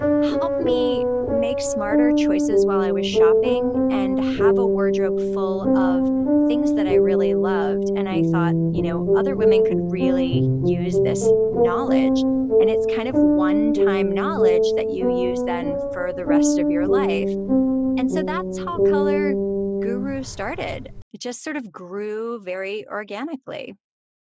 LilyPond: \new Staff \with { instrumentName = "tuba" } { \time 4/4 \tempo 4 = 96 d'8 cis'8 b4 cis'4 d'4 | g4 a8 b8 c'4 g4~ | g4 c'4 d'4 g4~ | g4 e4 f8 g8 a8 f8 |
c'8 c8 f8 g8 a8 ais8 c'4 | a4 d'4 g4 a4 | b4 cis'4 d'4 g4 | c'4 fis4 g2 | }